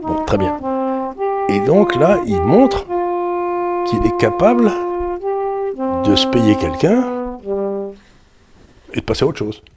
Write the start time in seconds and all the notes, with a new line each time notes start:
0.00 D#4
0.33 D4
0.59 C4
1.15 G4
1.69 F4
2.26 G4
2.84 F4
5.19 G4
5.73 C4
6.86 B3
7.39 G3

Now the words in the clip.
Bon, très bien. Et donc, là, il montre qu'il est capable de se payer quelqu'un et de passer à autre chose.